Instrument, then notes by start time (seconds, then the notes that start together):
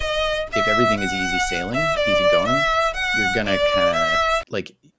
violin
0.00 D#5
0.52 E5
0.97 F#5
1.73 E5
1.96 D5
2.45 E5
2.93 F#5
3.46 D5
3.93 E5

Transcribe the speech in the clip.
If everything is easy sailing, easy going, you're gonna kind of like